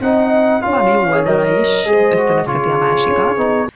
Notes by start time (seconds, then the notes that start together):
0.00 C4 D#4 D#5 F#5
0.61 C#4 F4 C#5 F5
1.11 G#4
1.24 F#3 A#4 D#5
1.85 G#3 G#4 C5
2.16 F#4
2.45 C#3 F4 G#4 C#5
3.08 C#4
3.37 B3 D#4